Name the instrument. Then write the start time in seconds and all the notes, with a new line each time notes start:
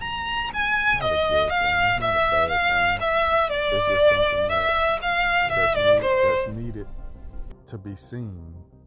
violin
0.00 A#5
0.53 G#5
1.00 D#5
1.50 F5
2.01 E5
2.48 F5
3.00 E5
3.49 D5
4.49 E5
5.02 F5
5.50 E5
5.75 D5
6.01 C5